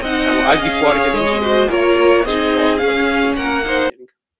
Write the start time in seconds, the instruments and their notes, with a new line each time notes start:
0.00 cello C4, viola D#4, violin D#5 F#5
0.43 viola G#4
0.56 cello C#4, violin F5
0.85 violin C#5
1.12 cello G#3, violin D#5
1.41 viola F#4, violin C5
1.69 cello A#3, viola F4, violin A#4 C#5
2.25 cello C4, viola D#4, violin G#4 D#5
2.77 viola C#4, cello C#4, violin F5
3.35 cello A#3, violin A#4 F#5
3.64 viola D#4, violin C5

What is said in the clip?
è diciamo al di fuori dell'engineering, ma ovviamente a supporto poi del, del team di engineering.